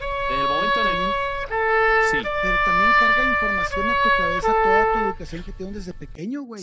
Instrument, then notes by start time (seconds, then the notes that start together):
oboe
0.00 C#5
1.49 A4
2.24 D5
3.71 C#5
4.42 A4